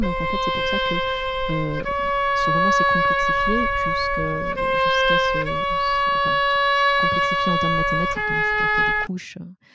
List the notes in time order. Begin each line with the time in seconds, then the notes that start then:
0.02 C5
1.84 C#5
4.56 C5
5.45 C#5
8.15 G#4